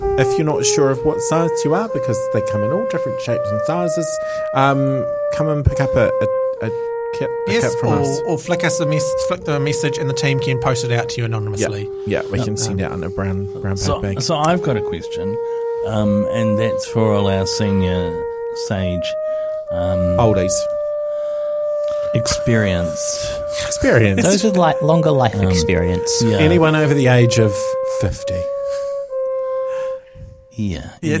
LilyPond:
\new Staff \with { instrumentName = "horn" } { \time 4/4 \tempo 4 = 64 g'8 gis'8 ais'4 c''4. d''8 | dis''4 d''4 c''4 ais'4~ | ais'4 c''4 ais'2 | g'2.~ g'8 gis'8 |
ais'4 c''4 ais'2 | dis''4 d''2.~ | d''2 c''4 ais'4~ | ais'4 c''4 cis''4 c''4 | }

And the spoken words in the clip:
if you're not sure of what size you are, because they come in all different shapes and sizes, um, come and pick up a, a, a kit, a kit yes, from or, us. or flick us a mess- flick them a message, and the team can post it out to you anonymously. yeah, yeah we can send out in a brown brown paper So, bag. so I've got a question. um, and that's for all our senior sage um, Oldies. experience. Experience. Those with like longer life experience. Yeah, Anyone over the age of 50. Yeah. Yes.